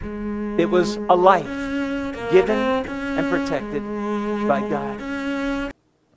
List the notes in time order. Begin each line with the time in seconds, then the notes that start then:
0.02 G#3
1.44 C#4
2.14 A#3
2.47 C4
2.87 C#4
3.58 G#3
4.99 C#4